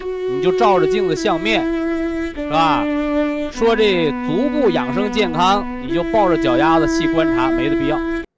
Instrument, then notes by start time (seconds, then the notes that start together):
viola
0.00 F#4
1.16 E4
2.35 D4
3.53 B3
5.88 E4